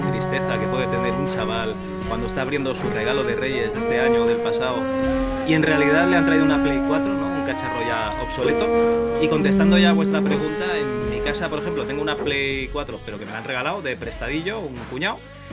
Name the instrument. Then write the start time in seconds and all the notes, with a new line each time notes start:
double bass
0.00 F#3
2.83 G#3
3.76 A#3
4.68 C4
5.63 C#4
7.49 D#4
8.45 A#3
9.37 G3
10.32 G#3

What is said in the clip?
tristeza que puede tener un chaval cuando está abriendo su regalo de Reyes de este año o del pasado y en realidad le han traído una Play 4, ¿no? Un cacharro ya obsoleto. Y contestando ya a vuestra pregunta, en mi casa, por ejemplo, tengo una Play 4, pero que me la han regalado de prestadillo, un cuñado.